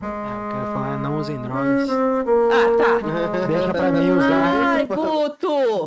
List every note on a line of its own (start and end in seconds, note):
0.01 1.51 G#3
1.52 1.87 C#4
1.87 2.24 C4
2.25 3.00 A#3
3.00 3.75 G#3
3.75 4.85 C#4